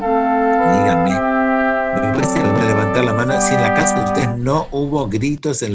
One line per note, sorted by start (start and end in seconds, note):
0.00 0.56 A3
0.00 3.28 C4
0.00 1.09 A4
0.00 1.08 F5
0.56 1.10 B3
1.08 2.18 C4
1.08 2.18 G4
1.08 2.17 E5
2.18 3.27 F#3
2.18 3.27 A4
2.18 4.36 D5
3.27 4.38 G3
3.27 4.37 B3
3.27 4.36 G4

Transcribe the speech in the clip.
Díganme, ¿me puede levantar la mano si en la casa de ustedes no hubo gritos en